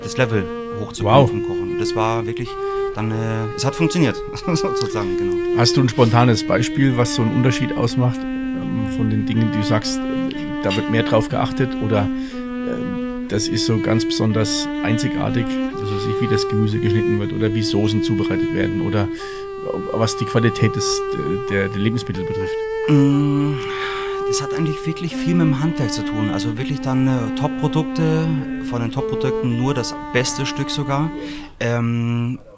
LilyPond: \new Staff \with { instrumentName = "viola" } { \time 4/4 \tempo 4 = 61 ais4 f'4. g'8 gis'4~ | gis'8 g'8 f'4 dis'4 d'4 | c'4. d'8 c'8 d'4 c'8~ | c'8 b4 e'4 d'4 c'8 |
g'4 f'8 e'2 g'8~ | g'2~ g'8 a'4 g'8~ | g'4. c'8 d'4 c'4~ | c'4. a8 d'2 | }